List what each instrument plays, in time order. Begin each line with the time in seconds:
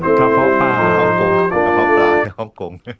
0.00 tuba A3, trombone C4, horn E4, trumpet C5
0.40 tuba G3
0.73 tuba F3, trombone D#4, horn A4
1.16 horn G4
1.50 tuba A#3, trombone D4, horn F4, trumpet D5
1.87 tuba A3